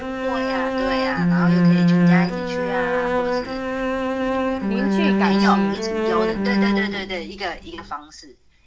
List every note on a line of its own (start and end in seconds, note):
0.00 1.15 C4
1.16 2.29 F3
2.29 3.44 B3
3.45 4.60 C4
4.60 5.76 G3
5.76 6.34 A3
6.34 6.92 G3